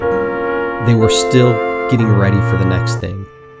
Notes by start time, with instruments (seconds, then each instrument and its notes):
0.00 tuba A#3, trombone C#4, horn F4, trumpet A#4
0.97 tuba A3, trombone C4, trumpet F5
1.99 tuba A#2, trombone C#4, trumpet A#4